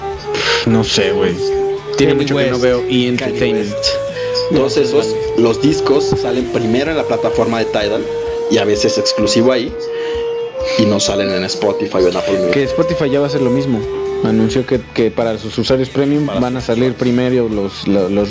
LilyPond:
\new Staff \with { instrumentName = "horn" } { \time 4/4 \tempo 4 = 131 g'8 gis'8 ais'8 g'8 gis'4 g'4 | gis'4 fis'2 gis'4 | cis''4 b'4 a'2 | g'2 f'4 ais'4~ |
ais'8 a'8 ais'2 c''4~ | c''4 ais'2 c''4 | d''4 ais'4 c''8 d''4 c''8~ | c''8 b'16 a'16 b'4 g'2 | }